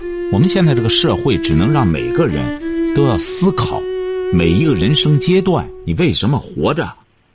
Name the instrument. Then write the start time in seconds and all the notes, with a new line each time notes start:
viola
0.00 F4
1.29 E4
1.95 F4
2.30 D4
2.60 E4
3.25 F#4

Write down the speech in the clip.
我们现在这个社会，只能让每个人都要思考每一个人生阶段，你为什么活着。